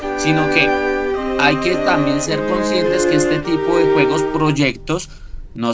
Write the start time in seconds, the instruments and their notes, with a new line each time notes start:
0.00 cello B3, viola D4, violin G4 G5
1.13 cello C4, viola C4, violin D#5
1.71 viola D4
2.23 cello G#3, viola D#4, violin G#4 C5
2.83 cello D4, viola F4
3.42 cello D#4, viola G4, violin G4 A#4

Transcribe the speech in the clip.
sino que hay que también ser conscientes que este tipo de juegos, proyectos, no